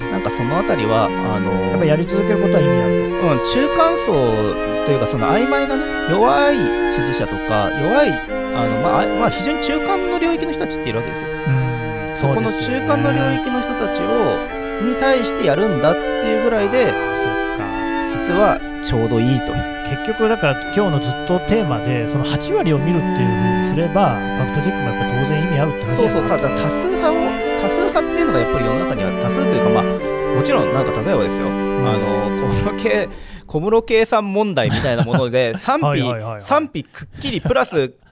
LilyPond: <<
  \new Staff \with { instrumentName = "violin" } { \time 4/4 \tempo 4 = 58 ais'2 c''4 cis''4 | dis''4 f''8 fis''8 gis''4 g''4 | f''2 g''2~ | g''2. fis''4 |
g''4 a''8 g''8 fis''2~ | fis''2 a''4 g''4~ | g''4 e''4 f''4 e''4 | d''4 c''4 b'2 | }
  \new Staff \with { instrumentName = "violin" } { \time 4/4 f'4 ais'4 a'4 ais'4 | gis'2 ais'2 | c''4 ais'2.~ | ais'4 d''4 e''4 d''8 c''8 |
b'4 a'2.~ | a'2. b'4~ | b'2 a'4 g'4 | a'4 g'8 fis'8 g'2 | }
  \new Staff \with { instrumentName = "viola" } { \time 4/4 cis'2 f'2 | dis'4 cis'8 dis'8 f'4 dis'4 | c'8 dis8 d'4 dis'2~ | dis'4 d'4 a'2 |
g'4 e'4 d'2~ | d'1~ | d'4 e'8 d'8 c'8 d'8 e'8 c'8 | a4 d'2. | }
  \new Staff \with { instrumentName = "cello" } { \time 4/4 ais4 fis4 f4 ais4 | c'4 cis'4 d'4 dis'4 | gis4 ais4 dis2 | dis'4 b4 cis'4 d'4 |
e'4 cis'4 d'2 | d2 fis4 g4~ | g4 gis4 a8 b8 c'4 | fis4 d4 g2 | }
>>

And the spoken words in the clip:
なんかそのあたりは、あやのっぱりやり続けることは意味あると。うん、中間層というか、その曖昧なね、弱い支持者とか、弱い、あのまああまあ、非常に中間の領域の人たちっているわけですよ。うん。でこの中間の領域の人たちをに対してやるんだっていうぐらいで、あーそっか。実はちょうどいいという。結局、だから今日のずっとテーマで、その8割を見るっていうふうにすれば、ファクトチェックもやっぱり当然意味あるって話そうそう、ただ多数派を、多数派っていうのがやっぱり世の中には多数というか、まあ、もちろんなんか例えばですよ、うん。あの小室圭小室圭さん問題みたいなもので 賛否賛否くっきりプラス